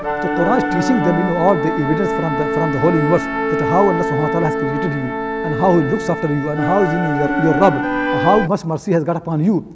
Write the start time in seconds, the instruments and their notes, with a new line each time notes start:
0.00 bassoon D3, clarinet D4, oboe A4, flute F#5
0.32 bassoon E3
0.69 bassoon F#3
0.99 bassoon G3
1.31 bassoon A3, clarinet C#4, flute E5
6.53 bassoon D4, clarinet D4, flute F#5
7.18 bassoon C#4
7.79 bassoon B3, oboe B4, flute G5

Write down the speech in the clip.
So Quran is teaching them, you know, all the evidence from the from the whole universe that how Allah subhanahu wa ta'ala has created you and how He looks after you and how is you know, your, your Rabb, how much mercy has got upon you,